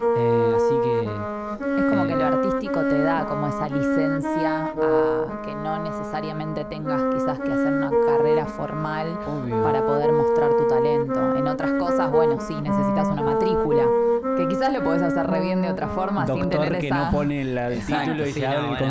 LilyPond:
\new Staff \with { instrumentName = "bassoon" } { \time 4/4 \tempo 4 = 114 ais2 gis4 cis'4 | c'4 cis'4 gis4 cis'4 | dis'4 dis4 gis2~ | gis4 c'4 cis'4 ais4 |
gis2 a4 ais4~ | ais4 c'4 cis'8 c'8 ais8 gis8 | g4 a4 ais4 c'4 | cis'4 fis4 gis4 cis4 | }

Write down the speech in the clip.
Eh, así que... Es como que Eh, lo artístico te da como esa licencia a que no necesariamente tengas quizás que hacer una carrera formal Obvio. para poder mostrar tu talento. En otras cosas, bueno, sí, necesitas una matrícula, que quizás lo podés hacer re bien de otra forma sin doctor tener que esa... no pone la- el Exacto, título y sí, se no, abre el bueno.